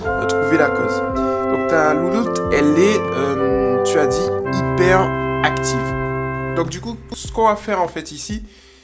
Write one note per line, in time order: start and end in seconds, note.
0.00 0.56 A3
0.00 3.34 C4
0.00 1.12 A4
0.00 1.14 F5
0.56 1.12 B3
1.12 2.20 C4
1.12 2.23 G4
1.12 2.24 E5
2.20 3.31 F3
2.20 3.35 A4
2.20 4.44 D5
3.34 4.44 G3
3.34 4.43 B3
3.34 6.70 G4
4.43 6.66 C3
4.43 6.66 E4
4.43 6.66 C5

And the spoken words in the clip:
euh, trouvé la cause. Donc ta louloute, elle est, tu as dit, hyper active. Donc du coup, ce qu'on va faire en fait ici,